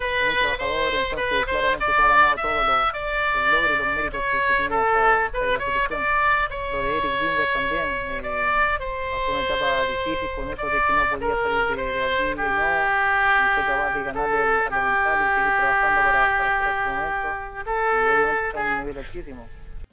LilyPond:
\new Staff \with { instrumentName = "oboe" } { \time 4/4 \tempo 4 = 102 b'4 c''4 b'8 c''8 d''4 | e''4 d''2 cis''4 | a'4 b'8 cis''8 d''4 cis''4~ | cis''2 d''4 c''4~ |
c''2 d''4 ais'4 | c''4 g'2. | a'4 g'2.~ | g'2 a'4. gis'8 | }